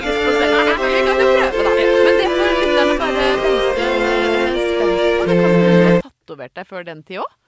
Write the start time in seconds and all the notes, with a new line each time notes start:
0.00 D4 A4 D5 F5
0.75 C4 G4 C5 E5
1.50 F4 A4 C5
2.23 E4 B4 D5
2.63 D4
2.96 C4 G4 C5 D#5
3.38 A#3
3.75 A3 F4 F5
4.48 A#3 D5
4.55 A#4
5.25 F3 A4 C5
5.60 D#4